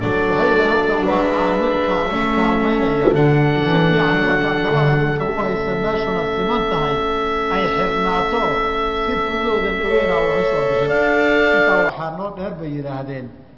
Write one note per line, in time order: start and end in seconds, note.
0.00 1.07 F#3
0.00 2.08 D4
0.00 1.04 A4
0.00 1.03 D5
1.04 2.08 G#3
1.04 2.08 B4
1.04 3.14 E5
2.08 3.12 A3
2.08 3.14 C#4
2.08 9.86 A4
3.12 3.64 D3
3.12 5.20 D4
3.12 5.19 F#5
3.64 4.15 E3
4.15 4.66 F#3
4.70 5.22 D3
5.19 10.91 A3
5.19 9.84 C#4
5.19 10.88 E5
9.84 11.89 A4
9.84 10.87 C#5
10.87 11.89 D4
10.87 11.89 D5
10.87 11.89 F5